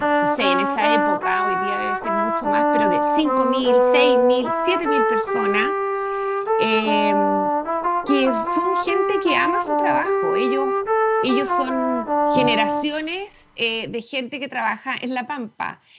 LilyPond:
\new Staff \with { instrumentName = "trombone" } { \time 4/4 \tempo 4 = 149 d'4 cis'4 d'4 fis'4~ | fis'4 e'4 d'2 | c'4 b2 e'4 | a'4 g'2. |
a'4 d'2 e'8 f'8 | g'8 e'8 f'4 g'4 f'4 | d'4 g'2 a'4 | g'8 f'8 e'4 d'2 | }